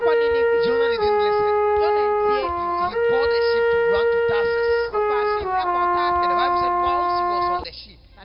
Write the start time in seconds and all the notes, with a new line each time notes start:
0.00 A#4
0.97 G#4
2.41 F4
2.92 A#4
4.93 G#4
5.42 F#4
5.65 F4